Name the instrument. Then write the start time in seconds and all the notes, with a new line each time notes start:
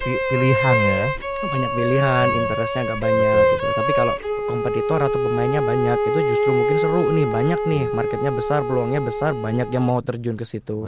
violin
0.00 C5
1.21 C#5
3.02 C5
3.59 C#5
4.22 G#4